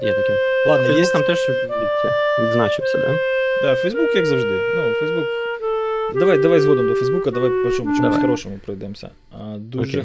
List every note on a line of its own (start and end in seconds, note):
0.00 1.68 C5
1.68 2.79 D5
2.79 3.91 C5
3.92 5.59 A#4
5.59 6.14 A4
6.14 7.26 G4
7.30 7.82 F#4
7.82 8.38 D4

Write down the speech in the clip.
А, є таке. Ладно, є. Там теж від, відзначився, да? Да, Фейсбук, як завжди. Ну, Фейсбук. Давай, давай згодом до Фейсбука, давай по чому, чомусь Давай. хорошому пройдемося. Дуже Окей.